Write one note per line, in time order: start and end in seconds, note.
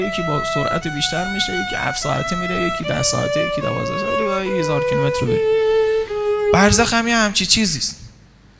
0.00 0.81 E5
0.81 2.01 F#5
2.01 2.82 E5
2.83 3.60 D5
3.60 4.41 C#5
4.44 5.25 B4
5.25 6.06 A4
6.07 6.88 G#4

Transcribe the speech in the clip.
یکی با سرعت بیشتر میشه یکی 7 ساعته میره یکی 10 ساعته یکی 12 ساعته ولی هزار کیلومتر رو بری. برزخ هم یه همچی چیزیست